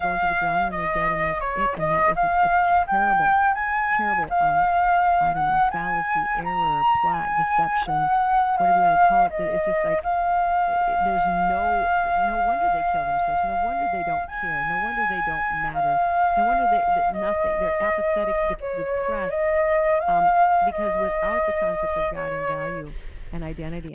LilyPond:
\new Staff \with { instrumentName = "flute" } { \time 4/4 \tempo 4 = 84 f''4 dis''4 cis''8 dis''8 f''4 | g''4 gis''4 f''4. fis''8 | gis''4 ais''4 gis''4 fis''4 | f''4 dis''4 f''2~ |
f''1 | gis''2 f''2 | dis''2 cis''4 dis''4 | f''4 dis''2 cis''4 | }